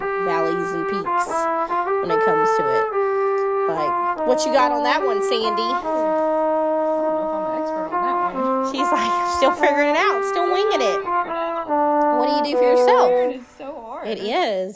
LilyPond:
\new Staff \with { instrumentName = "trombone" } { \time 4/4 \tempo 4 = 144 g'2~ g'8 f'8 e'4 | f'8 g'8 a'2 g'4~ | g'4 f'4 dis'4 d'4 | g'4 f'4 dis'2~ |
dis'2. f'4 | c'4 f'2 d'4 | g'2~ g'8 f'8 e'4 | d'2 b2 | }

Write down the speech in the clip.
valleys and peaks when it comes to it? Like, what you got on that one, Sandi? I don't know if I'm an expert on that one. She's like, still figuring it out, still winging it. It out. What do you do for Being yourself? parent is so hard. It is.